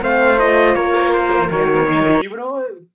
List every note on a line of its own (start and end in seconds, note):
0.00 0.75 A3
0.00 0.37 C4
0.00 0.76 C5
0.00 0.39 F5
0.37 1.47 F4
0.37 0.74 D#5
0.74 1.49 A#3
0.74 2.21 A#4
0.74 1.11 C#5
1.13 1.49 C5
1.49 2.21 D#3
1.49 1.86 F#4
1.49 2.21 C#5
1.86 2.21 D#4